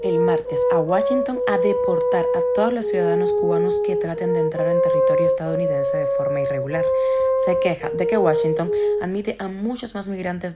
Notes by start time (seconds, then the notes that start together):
0.00 A#4
0.44 B4
0.86 C#5
1.32 B4
2.79 G#4
4.12 A#4
4.53 C5
5.42 C#5
6.69 C5
7.80 A#4
8.63 G#4